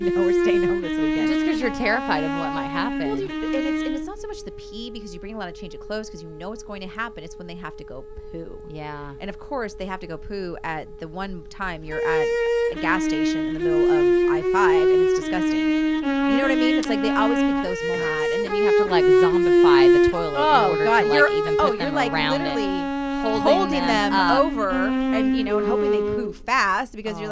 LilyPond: \new Staff \with { instrumentName = "viola" } { \time 4/4 \tempo 4 = 73 f'4 dis'4 cis'2 | dis'4 gis'2.~ | gis'1~ | gis'2~ gis'8 ais'4 dis'8~ |
dis'8 f'4 fis'4 dis'4 cis'8 | dis'8 cis'4 ais'4 gis'8 fis'8 f'8~ | f'8 gis'2 cis'4.~ | cis'2 c'4 gis4 | }